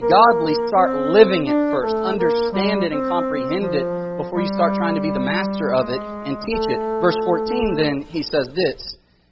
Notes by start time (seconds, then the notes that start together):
0.00 A#3
0.74 C4
1.44 D4
1.81 A3
2.17 A#3
2.51 G3
2.90 C4
3.59 F3
4.33 G3
5.77 G#3
6.50 A3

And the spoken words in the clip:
godly, start living it first. Understand it and comprehend it before you start trying to be the master of it and teach it. Verse 14, then, he says this